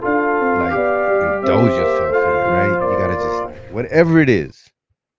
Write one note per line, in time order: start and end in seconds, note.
0.00 0.39 D4
0.00 0.70 F4
0.00 0.70 A4
0.00 1.42 F5
0.40 0.74 C4
0.70 1.07 B3
0.70 2.09 G4
0.70 1.43 D5
1.07 1.42 G3
1.42 1.77 C4
1.42 3.16 C5
1.42 2.12 E5
1.77 2.08 A#3
2.08 2.43 A3
2.08 3.52 F4
2.08 2.80 F5
2.45 2.80 F3
2.80 3.50 A#3
2.80 3.49 D5
3.16 3.51 A#4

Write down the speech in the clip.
like indulge yourself in it, right? You gotta just like whatever it is,